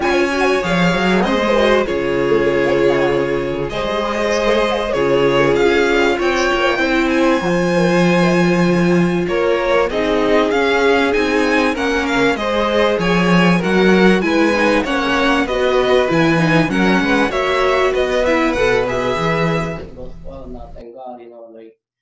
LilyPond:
<<
  \new Staff \with { instrumentName = "violin" } { \time 4/4 \tempo 4 = 97 gis''4 f''4 dis''4 cis''4~ | cis''2 dis''2 | cis''4 f''4 g''4. gis''8~ | gis''2. cis''4 |
dis''4 f''4 gis''4 fis''8 f''8 | dis''4 gis''4 fis''4 gis''4 | fis''4 dis''4 gis''4 fis''4 | e''4 dis''8 e''8 fis''8 e''4. | }
  \new Staff \with { instrumentName = "violin" } { \time 4/4 cis''2 c''4 gis'4~ | gis'2 c''2 | gis'2 cis''4 c''4~ | c''2. ais'4 |
gis'2. ais'4 | c''4 cis''4 ais'4 b'4 | cis''4 b'2 ais'8 b'8 | cis''4 b'2. | }
  \new Staff \with { instrumentName = "viola" } { \time 4/4 f'8 fis'8 gis'4. fis'8 f'4~ | f'2 gis'2 | f'2. e'4 | f'1 |
dis'4 cis'4 dis'4 cis'4 | gis'2 fis'4 e'8 dis'8 | cis'4 fis'4 e'8 dis'8 cis'4 | fis'4. e'8 a'8 gis'4. | }
  \new Staff \with { instrumentName = "cello" } { \time 4/4 cis'4 f8 fis8 gis4 cis4~ | cis2 gis2 | cis4 cis'4 c'8 ais8 c'4 | f2. ais4 |
c'4 cis'4 c'4 ais4 | gis4 f4 fis4 gis4 | ais4 b4 e4 fis8 gis8 | ais4 b4 b,4 e4 | }
>>